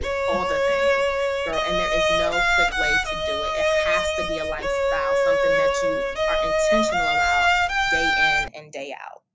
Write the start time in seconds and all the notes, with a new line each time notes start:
0.02 C#5
1.52 D#5
2.31 F5
2.71 F#5
3.05 D#5
4.62 C#5
6.15 D#5
6.91 F5
7.69 G5